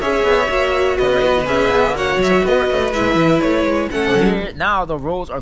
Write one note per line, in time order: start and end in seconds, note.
0.00 0.23 C#4
0.00 0.46 G#4
0.00 0.97 C#5
0.00 0.97 E5
0.23 0.47 B3
0.46 0.97 A#3
0.46 1.44 F#4
0.97 1.46 B3
0.97 1.94 B4
0.97 1.46 D#5
1.45 1.70 C#4
1.45 1.94 G#4
1.45 1.96 E5
1.70 1.92 B3
1.92 2.16 A#3
1.92 2.92 F#4
1.92 2.43 C#5
1.92 2.21 F#5
2.17 2.41 F#3
2.17 2.46 E5
2.43 2.70 B3
2.43 3.89 B4
2.43 2.92 D#5
2.71 2.92 A3
2.92 3.15 G#3
2.92 3.91 E4
2.92 3.41 E5
3.15 3.39 E3
3.41 3.64 A3
3.41 3.89 C#5
3.64 3.88 G#3
3.91 4.14 A3
3.91 4.39 C#4
3.91 4.41 A4
3.91 4.39 F#5
4.14 4.39 F#3